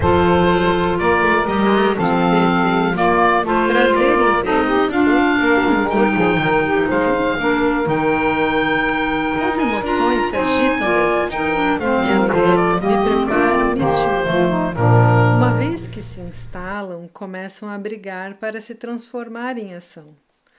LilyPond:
<<
  \new Staff \with { instrumentName = "oboe" } { \time 4/4 \tempo 4 = 122 c''2 d''4 dis''4 | f''2 d''4 c''4 | d''4 dis''4 f''2 | g''2 f''2 |
g''2.~ g''8 gis''8 | ais''4 gis''2 g''4 | f''4 c''8 d''8 dis''4 d''4 | c''2 ais'2 | }
  \new Staff \with { instrumentName = "saxophone" } { \time 4/4 a'2 ais'2 | a'2 f'4 a'8 c''8~ | c''8 ais'8 a'8 g'8 f'4 ais'4~ | ais'8 gis'8 ais'8 g'8 c''4 ais'4~ |
ais'1~ | ais'4 c''4 d''4 ais'4 | c''8 ais'8 a'4 g'4 f'4 | g'4 f'8 dis'8 d'2 | }
  \new Staff \with { instrumentName = "clarinet" } { \time 4/4 f'2. g'4 | c'2 ais4 f'4~ | f'4 dis'4 d'2 | dis'2. d'4 |
dis'1 | f'4 dis'4 f'4 dis'8 d'8 | c'4 f'4 ais8 c'8 d'8 c'8 | ais4 a4 f2 | }
  \new Staff \with { instrumentName = "double bass" } { \time 4/4 f2 ais8 a8 g4 | f2 ais4 a4 | ais4 c'4 d'4 ais8 gis8 | g8 f8 dis4 gis4 ais4 |
dis2. dis'4 | d'4 c'4 ais4 dis'4 | a8 g8 f4 g8 a8 ais4 | dis4 f4 ais,2 | }
>>